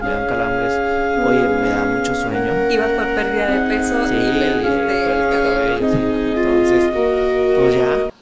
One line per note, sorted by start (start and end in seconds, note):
0.00 3.48 C#4
0.00 1.16 C#4
0.00 2.31 G#4
0.00 2.31 F5
1.16 2.31 B3
2.31 3.46 A#3
2.31 3.46 A#4
2.31 4.62 F#5
3.46 4.62 C4
3.46 4.62 D#4
3.46 6.94 G#4
4.62 5.77 C#4
4.62 5.78 C#4
4.62 5.78 F5
5.78 6.94 C4
5.78 6.35 D#4
5.78 8.10 D#5
6.35 6.92 F4
6.92 8.09 A#3
6.92 8.07 F#4
6.92 8.10 A#4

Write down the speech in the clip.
me dan calambres, oye, me da mucho sueño. Ibas por pérdida de peso Sí, y perdiste el perdiste cabello. cabello, sí. Entonces, pues ya,